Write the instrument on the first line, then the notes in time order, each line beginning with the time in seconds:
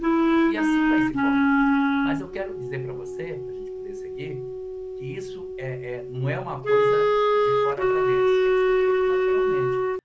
clarinet
0.00 E4
0.54 D#4
1.13 C#4
2.21 F#4
6.63 G#4
7.77 F#4